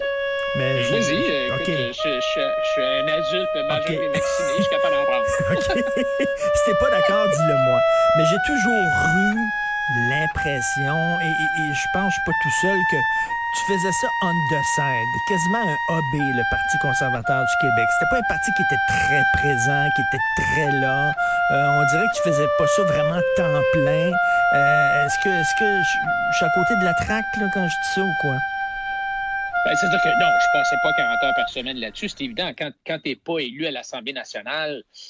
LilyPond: \new Staff \with { instrumentName = "clarinet" } { \time 4/4 \tempo 4 = 61 cis''2 dis''2 | cis''2~ cis''8 d''4 e''8~ | e''8 fis''4 gis''4 g''4.~ | g''8 a''4 ais''2~ ais''8~ |
ais''8 g''4 f''4 g''4.~ | g''8 a''8 g''8 f''4 d''4 c''8~ | c''8 f''4 g''4 f''4 g''8~ | g''2 f''2 | }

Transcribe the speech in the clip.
Mais je, Vas-y, écoute, je, je, suis un adulte majeur et vacciné, je suis capable d'en prendre. OK. si t'es pas d'accord, dis-le-moi. Mais j'ai toujours eu l'impression, et, je pense je suis pas tout seul, que tu faisais ça on the side, quasiment un OB, le Parti conservateur du Québec. C'était pas un parti qui était très présent, qui était très là. Euh, on dirait que tu faisais pas ça vraiment temps plein. Euh, est-ce que est-ce que je, je suis à côté de la traque là, quand je dis ça ou quoi? Ben, c'est-à-dire que non, je passais pas 40 heures par semaine là-dessus. C'est évident, quand, quand tu n'es pas élu à l'Assemblée nationale,